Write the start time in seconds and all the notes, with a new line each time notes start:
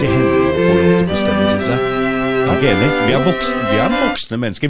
0.00 C3 E4 G4 C5
0.54 F3 F4 A4
1.06 G3 B3 G4 D5
1.59 C3 C4 E5
2.59 B3 D4 F5
3.13 C4 E5
3.40 B3
3.65 C4 C5
3.88 D4 B4 F5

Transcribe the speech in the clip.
til henne å få lov til å bestemme, syns jeg. Er du ikke enig? Vi er, voksne, vi er voksne mennesker.